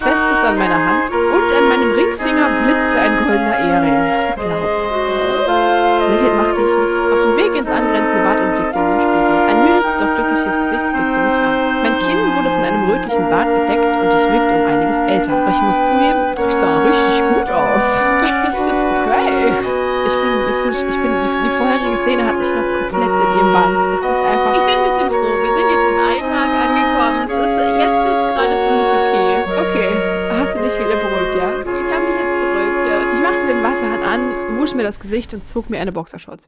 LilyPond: <<
  \new Staff \with { instrumentName = "flute" } { \time 4/4 \tempo 4 = 55 ais'8 c''8 cis''4 dis''4 f''4 | dis''4 f''8 dis''8 cis''4 dis''4 | f''4 g''2 gis''4 | f''2 g''4 fis''4~ |
fis''2 gis''2~ | gis''4 ais''4 fis''4 ais''4 | gis''4 f''4 fis''4 dis''4~ | dis''4 cis''2. | }
  \new Staff \with { instrumentName = "oboe" } { \time 4/4 fis'8 gis'8 ais'4 gis'4. ais'8 | c''2 ais'4 a'4 | ais'2 c''2 | ais'2 b'4 cis''4 |
d''4 b'8 ais'8 dis''4 cis''4~ | cis''8 b'8 ais'4 dis''4 cis''4 | dis''4 cis''2. | c''4 gis'2. | }
  \new Staff \with { instrumentName = "clarinet" } { \time 4/4 dis'4 f'4 dis'4 cis'4 | gis'8 fis'8 f'2 dis'4 | f'4 dis'2. | d'2. cis'4 |
gis8 cis'8 fis'2. | f'4 fis'2~ fis'8 f'8 | dis'4 gis'4 fis'4 ais'4 | gis'8 fis'8 f'2. | }
  \new Staff \with { instrumentName = "bassoon" } { \time 4/4 dis'4 ais4 c'4 cis'4 | gis4 a4 ais4 c'4 | d'4 dis'4 c'4 f4 | ais2 b4 ais4 |
b8. cis'16 d'8 cis'8 b4 cis'4 | cis4 fis4 b4 ais4 | c'4 cis'4 ais4 fis4 | gis4 cis2. | }
>>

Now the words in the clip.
Festes an meiner Hand und an meinem Ringfinger blitzte ein goldener Ehering. Hoppla hopp. Oh. Lächelnd machte ich mich auf den Weg ins angrenzende Bad und blickte in den Spiegel. Ein müdes, doch glückliches Gesicht blickte mich an. Mein Kinn wurde von einem rötlichen Bart bedeckt und ich wirkte um einiges älter. Doch ich muss zugeben, ich sah richtig gut aus. Okay. Ich bin ein bisschen, ich bin, die, die vorherige Szene hat mich noch komplett in ihrem Bann. Es ist einfach. Ich bin ein bisschen froh. Wir sind jetzt im Alltag angekommen. Es ist jetzt jetzt gerade für mich okay. Okay, hast du dich wieder beruhigt, ja? Ich habe mich jetzt beruhigt, ja. Ich machte den Wasserhahn an, wusch mir das Gesicht und zog mir eine Boxershorts